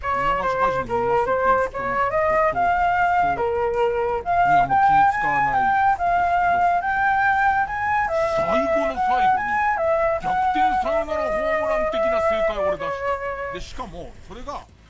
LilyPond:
\new Staff \with { instrumentName = "flute" } { \time 4/4 \tempo 4 = 141 cis''4 c''4 ais'4 c''4 | cis''4 dis''4 f''2 | ais'2 f''4 g''4 | gis''4 g''4 f''2 |
g''2 gis''4 e''4~ | e''4 fis''4 gis''4 e''4 | fis''4. e''8 dis''2 | e''4. d''8 cis''2 | }